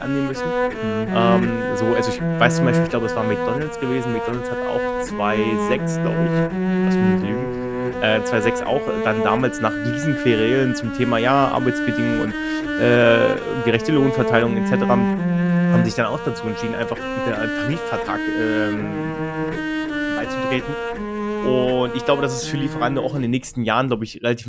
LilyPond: \new Staff \with { instrumentName = "cello" } { \time 4/4 \tempo 4 = 83 cis'8 b8 a8 fis8 b4 e4 | b4 ais4 b4 gis4 | e4 fis4 b,4 b4 | a4 d'2 cis'4 |
d'4 dis'8 d'8 c'8 ais8 a4 | g4 f4 ais4. c'8 | d'8 ais8 dis'4 dis4 dis'8 d'8 | c'8 ais8 gis4 ais4 dis4 | }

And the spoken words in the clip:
annehmen müssen. Mhm. Ähm, so, also ich weiß zum Beispiel, ich glaube, es war McDonalds gewesen. McDonalds hat auch 2,6, glaube ich, lass mich nicht lügen, äh, 2006 auch dann damals nach diesen Querelen zum Thema ja, Arbeitsbedingungen und äh, gerechte Lohnverteilung etc. haben sich dann auch dazu entschieden, einfach der Tarifvertrag ähm, beizutreten. Und ich glaube, das ist für Lieferanten auch in den nächsten Jahren, glaube ich, relativ